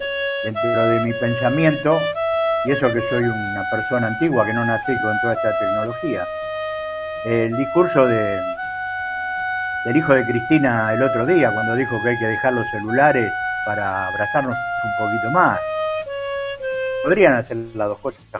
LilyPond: \new Staff \with { instrumentName = "clarinet" } { \time 4/4 \tempo 4 = 112 cis''4 e''4 cis''4. d''8 | e''4 cis''16 d''16 cis''8 fis''2 | gis''4 fis''4 e''4 dis''4~ | dis''2 e''2 |
fis''1 | e''4 fis''4 gis''2 | fis''2 gis''4 f''4~ | f''4 dis''4 cis''4 c''4 | }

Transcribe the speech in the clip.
dentro de mi pensamiento, y eso que soy una persona antigua que no nací con toda esta tecnología. El discurso de del hijo de Cristina el otro día, cuando dijo que hay que dejar los celulares para abrazarnos un poquito más podrían hacer las dos cosas